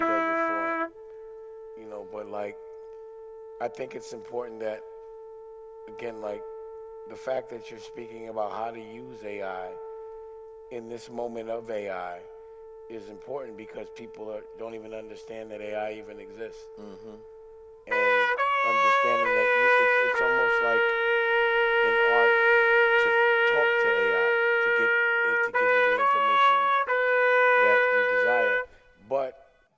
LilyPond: \new Staff \with { instrumentName = "trumpet" } { \time 4/4 \tempo 4 = 67 e'4 a'2.~ | a'1~ | a'1~ | a'1~ |
a'1 | b'8 cis''4 b'4 ais'4.~ | ais'1~ | ais'8 b'8 cis''4 b'2 | }